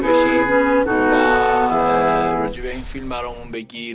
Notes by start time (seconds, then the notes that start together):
0.00 B3 E4 G#4 B4
0.47 C#4
0.85 B2 D#4 F#4 A4
1.26 B3
1.69 E3 E4 G#4